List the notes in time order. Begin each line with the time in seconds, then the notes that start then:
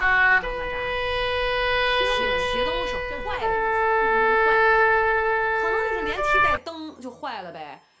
0.00 F#4
0.42 B4
3.41 A4
6.16 D5